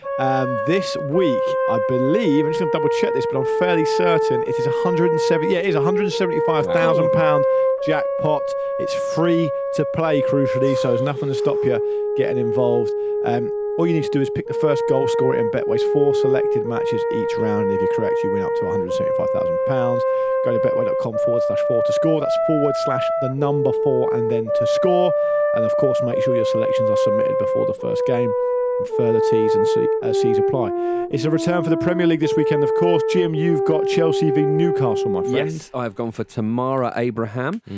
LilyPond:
\new Staff \with { instrumentName = "horn" } { \time 4/4 \tempo 4 = 54 cis''4 c''4 ais'4 a'4 | ais'4 gis'8 ais'8 c''4 cis''4~ | cis''4 c''4 gis'2~ | gis'4 ais'4 gis'4 ais'4~ |
ais'4 c''2 d''4 | e''4 a'4 d''4. c''8~ | c''4 b'4 a'4 g'8 f'8 | e'4 a'4 g'2 | }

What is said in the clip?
Um, this week, I believe, I'm just going to double check this, but I'm fairly certain it is 170. Yeah, it is 175,000 pound jackpot. It's free to play, crucially, so there's nothing to stop you getting involved. Um, all you need to do is pick the first goal scorer in Betway's four selected matches each round. And if you're correct, you win up to £175,000. Go to betway.com forward slash four to score. That's forward slash the number four and then to score. And of course, make sure your selections are submitted before the first game. And further T's and C, uh, C's apply. It's a return for the Premier League this weekend, of course. Jim, you've got Chelsea v Newcastle, my friend. Yes, I've gone for Tammy Abraham